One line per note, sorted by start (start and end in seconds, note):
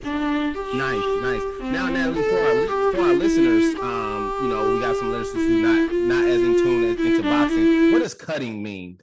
0.04 0.54 D4
0.54 1.59 G4
1.59 2.13 C4
2.15 2.67 A4
2.67 2.94 G4
2.96 3.20 F4
3.20 3.74 E4
3.76 5.35 G4
5.35 5.89 E4
5.90 6.97 F4
6.97 7.22 E4
7.22 7.49 D4
7.49 8.03 E4